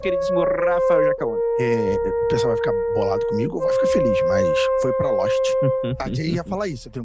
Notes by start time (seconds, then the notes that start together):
0.00 C#5
0.57 C5
1.18 A#4
3.58 C5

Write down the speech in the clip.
queridíssimo Rafael Jacaona. É, o pessoal vai ficar bolado comigo ou vai ficar feliz, mas foi pra Lost. A Jay ia falar isso, eu tenho